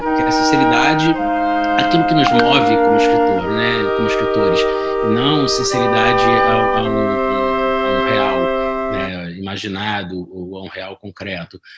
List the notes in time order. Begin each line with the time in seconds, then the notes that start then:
0.00 D#4 A#4 G5
1.14 G#3 C5 F5
2.27 A#3 D4 A#4
3.40 D#3 G4 D#5
5.69 B3 D5 G5
6.82 C4 C5 E5